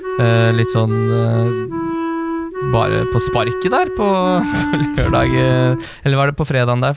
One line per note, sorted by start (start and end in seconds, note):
0.00 0.83 F#4
0.85 1.27 G4
1.29 1.67 F#4
1.67 2.51 E4
2.51 4.17 F#4
4.18 5.01 D4
5.01 5.84 E4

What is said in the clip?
litt sånn eh, bare på sparket der på, på lørdag eh, Eller var det på fredagen der?